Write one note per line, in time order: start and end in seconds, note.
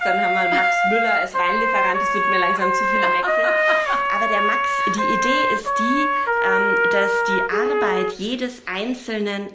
0.00 1.28 F5
1.33 1.93 C5
1.93 2.57 C#5
2.60 3.24 C5
3.26 3.85 D#5
3.85 4.97 C#5
4.97 5.61 C5
5.64 6.26 C#5
6.26 7.52 A#4
7.52 8.16 G#4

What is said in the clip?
Dann haben wir Max Müller als Weinlieferant. Es wird mir langsam zu viele Maxen. Aber der Max, die Idee ist die, ähm, dass die Arbeit jedes Einzelnen